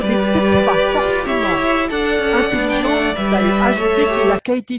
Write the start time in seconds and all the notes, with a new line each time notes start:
0.00 G3 G4 B4 D5
0.64 G4
0.94 F4
1.25 E4 C#5 E5
1.89 D4 A4 D5 F#5
2.18 C#4
2.51 B3 D4
2.69 G5
2.83 A3 F#5
3.14 G3 B4 E5
3.75 A3 A4 C#5
4.08 G4